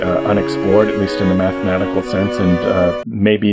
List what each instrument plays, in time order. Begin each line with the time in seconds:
0.00 cello C#3, viola E4, violin G#4 C#5
0.69 cello C#4
1.04 cello B3, viola D#4
1.37 cello A#3, viola C#4, violin F#4
2.02 viola B3, cello B3, violin D5